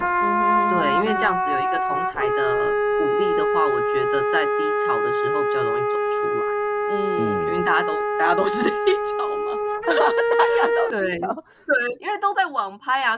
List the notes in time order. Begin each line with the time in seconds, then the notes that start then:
0.00 F4
1.05 F#4
2.19 G#4
9.82 A#4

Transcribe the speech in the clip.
嗯哼哼，对，因为这样子有一个同才的鼓励的话，我觉得在低潮的时候比较容易走出来，嗯，因为大家都大家都是 低潮嘛。大家都对对，因为都在网拍啊。